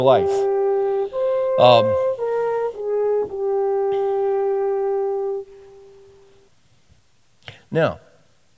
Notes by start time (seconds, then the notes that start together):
0.00 G4
1.12 C5
2.18 A#4
2.74 G#4
3.29 G4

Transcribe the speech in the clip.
life. Um, now,